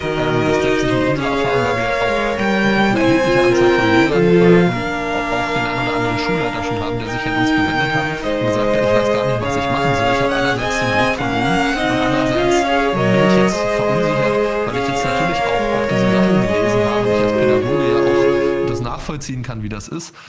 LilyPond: <<
  \new Staff \with { instrumentName = "violin" } { \time 4/4 \tempo 4 = 102 dis''2 f''2 | g''4 gis''4 g''4 f''4~ | f''1 | g''2 dis''2 |
f''4. fis''8 gis''4 fis''4~ | fis''4 f''4 dis''2~ | dis''4 f''2 dis''4~ | dis''2 cis''2 | }
  \new Staff \with { instrumentName = "violin" } { \time 4/4 ais'4. c''8 cis''2~ | cis''4 c''4 ais'4 a'4 | ais'1~ | ais'2 c''2 |
cis''2 dis''4 f''4 | dis''4. cis''4. c''4~ | c''4 cis''2.~ | cis''4 c''4 gis'2 | }
  \new Staff \with { instrumentName = "viola" } { \time 4/4 fis'2 gis'4 ais'4~ | ais'4 e'8 f'4 e'8 f'4 | d'1 | dis'2. gis'4~ |
gis'2. cis'4 | dis'4 f'8 gis'8 ais'4 gis'4~ | gis'2 ais'2 | gis'4. fis'8 f'2 | }
  \new Staff \with { instrumentName = "cello" } { \time 4/4 dis4 dis'4 cis'8 b8 ais8 gis8 | g4 c'2 f4 | ais1 | dis'4 dis4 gis2 |
cis4 cis'4 c'4 ais4 | c'4 cis'4 fis4 gis4~ | gis4 cis'8 c'8 ais8 gis8 fis4 | gis4 gis,4 cis2 | }
>>